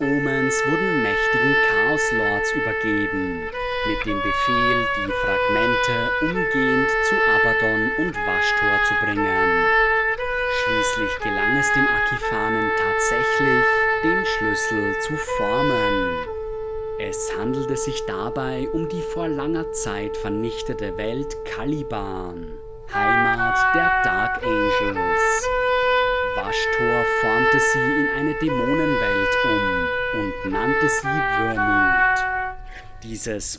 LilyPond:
\new Staff \with { instrumentName = "oboe" } { \time 4/4 \tempo 4 = 59 a'2.~ a'8 b'8 | cis''4 b'4~ b'16 a'4.~ a'16 | gis'4 a'4 b'4 gis'4 | a'2. b'4 |
a'1~ | a'2~ a'8 g'8 fis'4 | b'8 a'8 b'4 a'2 | b'2 a'8 g'8 fis'4 | }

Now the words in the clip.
Omens wurden mächtigen Chaos Lords übergeben, mit dem Befehl, die Fragmente umgehend zu Abaddon und Waschtor zu bringen. Schließlich gelang es dem Akifanen tatsächlich, den Schlüssel zu formen. Es handelte sich dabei um die vor langer Zeit vernichtete Welt Caliban, Heimat der Dark Angels. Waschtor formte sie in eine Dämonenwelt um und nannte sie Würmut. Dieses